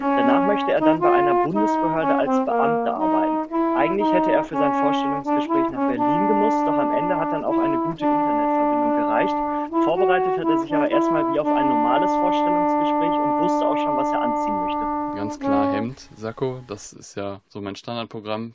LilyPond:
\new Staff \with { instrumentName = "saxophone" } { \time 4/4 \tempo 4 = 121 cis'4. dis'8 f'4 dis'4 | cis'8 c'8 ais4 dis'4 e'4 | dis'4 cis'4. d'8 e'8 cis'8 | d'2. e'4 |
d'2.~ d'8 e'8 | fis'4 e'8 d'8 e'4 d'4~ | d'1~ | d'2. cis'4 | }